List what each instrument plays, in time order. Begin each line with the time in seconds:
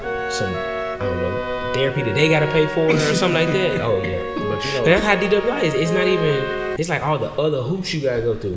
0.00 tuba A#3, cello F#4, oboe C#5, clarinet F#5
0.52 clarinet E5
0.98 tuba B3, oboe B4, clarinet D#5
1.93 tuba F#3, oboe A#4, clarinet C#5
2.91 tuba B3, oboe B4, clarinet D#5
3.88 tuba A#3, clarinet C#5, oboe C#5
4.38 tuba G#3, cello G#4
4.84 tuba F#3, cello A#4, clarinet D#5
5.78 tuba G#3, cello G#4, oboe C5
6.31 cello F#4